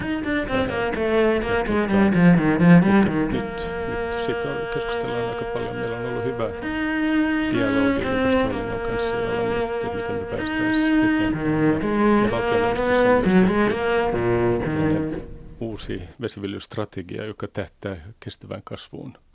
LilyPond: \new Staff \with { instrumentName = "cello" } { \time 4/4 \tempo 4 = 127 dis'8 d'8 c'8 ais8 a4 ais8 gis8 | g8 f8 dis8 f8 g8 dis8 ais4~ | ais1~ | ais2 dis'2 |
cis'4 c'4 ais2~ | ais2 dis'2 | dis4 gis4 ais4 b4 | fis8 gis8 ais4 ais,4 dis4 | }